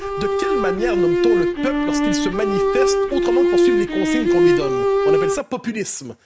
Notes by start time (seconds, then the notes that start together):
0.00 G4
0.78 F4
1.55 D4
2.32 G4
3.10 F4
3.88 D#4
4.24 F4
4.59 G4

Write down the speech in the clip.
De quelle manière nomme-t-on le peuple lorsqu'il se manifeste autrement que pour suivre les consignes qu'on lui donne? On appelle ça populisme.